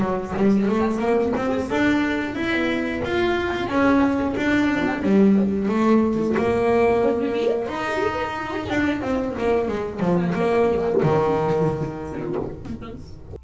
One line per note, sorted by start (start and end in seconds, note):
0.00 0.33 F#3
0.36 0.68 G3
0.68 0.99 A3
0.99 1.32 A#3
1.36 1.69 C4
1.70 2.35 D4
2.35 3.01 E4
3.04 3.68 F4
3.68 4.35 C#4
4.36 5.02 D4
5.02 5.68 G3
5.68 6.35 A3
6.37 7.68 A#3
7.68 8.68 D#4
8.69 9.01 D4
9.01 9.34 C4
9.38 9.68 A#3
9.68 10.00 G#3
10.00 10.33 F3
10.34 11.01 A#3
11.02 12.35 D#3